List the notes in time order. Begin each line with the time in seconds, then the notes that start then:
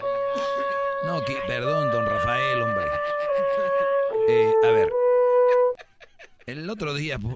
0.00 C#5
1.63 D5
3.27 C#5
4.11 A4
4.90 B4